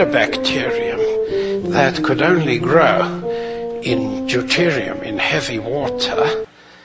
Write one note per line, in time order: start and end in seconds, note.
0.00 0.30 D4
0.32 0.64 C4
0.65 0.95 A#3
0.95 1.27 A3
1.29 1.61 G3
1.62 1.93 F3
1.93 2.57 D#3
2.59 3.22 F3
3.22 3.86 A#3
3.88 4.51 C4
4.51 5.80 C#4
5.81 6.13 B3
6.13 6.45 A3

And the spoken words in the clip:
a bacterium that could only grow in deuterium, in heavy water,